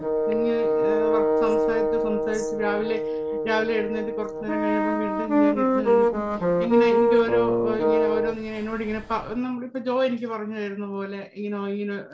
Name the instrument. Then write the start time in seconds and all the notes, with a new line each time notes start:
bassoon
0.00 D#3
4.46 D#4
5.28 D4
5.55 C4
5.84 A#3
6.11 G#3
6.39 F3
6.68 A#3
7.26 A#2
7.78 D#3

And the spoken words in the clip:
ഇങ്ങനെ സംസാരിച്ച് സംസാരിച്ച് രാവിലെ രാവിലെ എഴുന്നേറ്റ് കുറച്ചു നേരം കഴിഞ്ഞപ്പം വീണ്ടും ഞാൻ ഇരുന്ന് കഴിഞ്ഞപ്പം ഇങ്ങനെ എനിക്ക് ഓരോ ഇങ്ങനെ ഓരോന്ന് ഇങ്ങനെ എന്നോട് ഇങ്ങനെ നമ്മളിപ്പോ ജോ എനിക്ക് പറഞ്ഞു തരുന്ന പോലെ ഇങ്ങനെ ഇങ്ങനെ